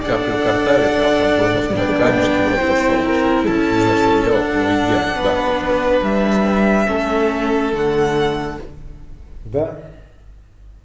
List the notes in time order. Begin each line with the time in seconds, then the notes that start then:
0.00 D4 A4 D5 F#5
1.70 B3 D4 G5
2.55 C4 E4 C5
3.04 A#4
3.44 C#4 A4 A5
4.31 D4 F#5
5.15 B3 B4
6.01 G3 E5
6.86 A3 C#4 A4
7.72 D3 A3 F#5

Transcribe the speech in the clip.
Каприо картавит, там, там Бурунов, не знаю, камешки в рот засовывал что-то. Не знаю, что он делал, но идеально, да, вот это респект просто. Да.